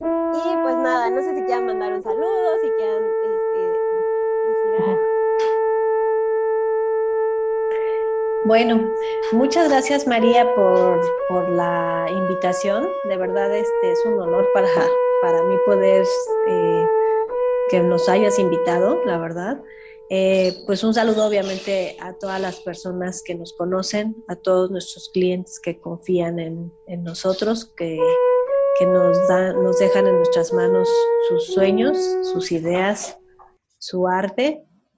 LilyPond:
\new Staff \with { instrumentName = "horn" } { \time 4/4 \tempo 4 = 59 e'4 fis'4 a'2~ | a'1~ | a'2 b'4 cis''4~ | cis''4 ais'4 b'2 |
a'4 b'2 a'4~ | a'1~ | a'2.~ a'8 b'8 | cis''4 b'4 ais'4 fis'4 | }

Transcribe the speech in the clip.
Y pues nada, no sé si quieran mandar un saludo, si quieran este, decir algo. Bueno, muchas gracias María por, por, la invitación. De verdad, este es un honor para, para mí poder eh, que nos hayas invitado, la verdad. Eh, pues un saludo obviamente a todas las personas que nos conocen, a todos nuestros clientes que confían en, nosotros, que que nos, dan, nos dejan en nuestras manos sus sueños, sus ideas, su arte.